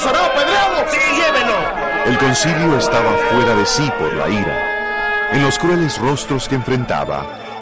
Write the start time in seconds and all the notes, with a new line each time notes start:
0.00 C5
0.85 C#5
1.75 G#4
2.61 A#4
4.33 G#4